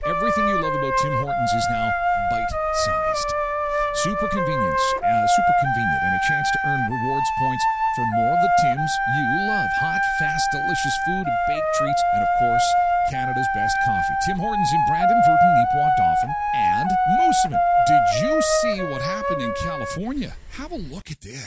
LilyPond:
\new Staff \with { instrumentName = "flute" } { \time 4/4 \tempo 4 = 96 d''4 c''4 f''2 | dis''4 d''2 c''4 | f''4 g''2 a''4~ | a''4 f''4 g''2~ |
g''2 f''8 dis''8 f''4~ | f''4 g''2 gis''4 | f''4 fis''4 gis''4 fis''4 | f''4 dis''4 cis''2 | }